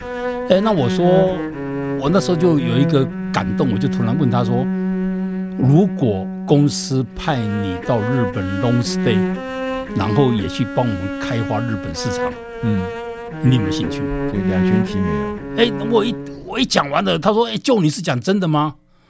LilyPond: \new Staff \with { instrumentName = "cello" } { \time 4/4 \tempo 4 = 117 b4 gis8 fis8 e8 dis8 cis4 | b,4 e4 fis2~ | fis1~ | fis2~ fis16 ais4 b8.~ |
b16 cis'4 fis4 c'4 gis8.~ | gis16 cis'2. b8. | ais2 dis4 cis4 | fis4 gis4 cis2 | }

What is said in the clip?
哎，那我说，我那时候就有一个感动，我就突然问他说：“如果公司派你到日本 long stay，然后也去帮我们开发日本市场，嗯，你有没有兴趣？”就两全其美哦。哎，我一我一讲完了，他说：“哎，John，你是讲真的吗？”